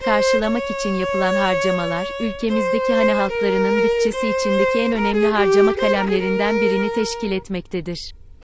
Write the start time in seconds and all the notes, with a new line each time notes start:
0.00 C5
0.41 C#5
2.49 C5
3.28 A#4
4.12 C5
4.96 A#4
5.13 G#4
5.36 G4
5.77 C5
5.96 A#4
6.08 G#4
6.18 A#4